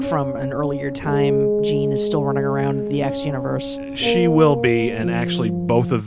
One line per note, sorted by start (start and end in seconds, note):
0.00 1.00 C#4
1.05 3.01 G#3
3.01 4.01 C#4
4.02 5.01 A#3
5.01 6.01 F3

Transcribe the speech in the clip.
from an earlier time, Jean is still running around the X universe. she will be, and actually, both of